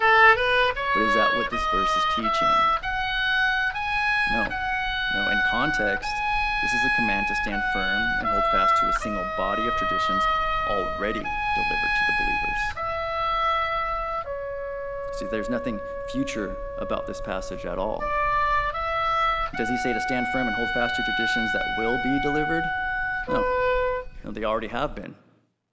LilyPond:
\new Staff \with { instrumentName = "oboe" } { \time 4/4 \tempo 4 = 80 a'8 b'8 cis''4 dis''4 e''8. fis''16~ | fis''4 gis''4 fis''2 | gis''2 fis''4 e''4 | dis''2. gis''4~ |
gis''4 e''2 cis''4~ | cis''1 | d''4 e''4 fis''2~ | fis''2. b'4 | }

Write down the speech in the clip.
But is that what this verse is teaching? No. No. In context, this is a command to stand firm and hold fast to a single body of traditions already delivered to the believers. See, there's nothing future about this passage at all. Does he say to stand firm and hold fast to traditions that will be delivered? No. No, they already have been.